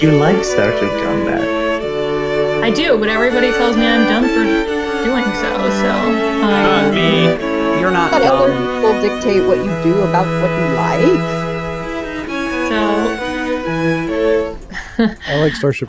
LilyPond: <<
  \new Staff \with { instrumentName = "violin" } { \time 4/4 \tempo 4 = 132 d''2. cis''4 | d''2~ d''8. e''8 fis''8.~ | fis''16 g''4 a''8 g''8 fis''4.~ fis''16~ | fis''16 e''2 fis''4 e''8 d''16~ |
d''16 cis''4 fis''4 dis''4.~ dis''16~ | dis''4~ dis''16 e''2~ e''8.~ | e''2. gis''4 | fis''2 gis''4 cis''4 | }
  \new Staff \with { instrumentName = "violin" } { \time 4/4 a'4 b'2 a'4~ | a'2.~ a'16 d''8.~ | d''4~ d''16 a'2 b'8.~ | b'4~ b'16 a'2 g'8.~ |
g'16 e'4 fis'2~ fis'8.~ | fis'16 b'2.~ b'8.~ | b'2. cis''4~ | cis''4 b'2 a'4 | }
  \new Staff \with { instrumentName = "viola" } { \time 4/4 fis'2 e'2 | fis'2~ fis'8. g'8 a'8.~ | a'16 d'4 e'4 d'4.~ d'16~ | d'4~ d'16 cis'4 d'8 cis'8 b8.~ |
b16 cis'2 b4.~ b16~ | b16 fis'4 gis'2~ gis'8.~ | gis'2. e'4~ | e'4 dis'4 e'2 | }
  \new Staff \with { instrumentName = "cello" } { \time 4/4 d'8 cis'8 b8 a8 gis4 a4 | d2.~ d16 d'8 cis'16~ | cis'16 b4 cis'4 d'8 cis'8 b8 a16~ | a16 g4 a4 d4 e8.~ |
e16 a4 ais4 b4.~ b16~ | b16 b,4 e2~ e8.~ | e2 e'8 dis'8 cis'8 b8 | a4 b4 e4 a4 | }
>>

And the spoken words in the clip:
you like Starship Combat. I do, but everybody tells me I'm dumb for doing so. So um, Not me. You're not Let other people dictate what you do about what you like. So, I like Starship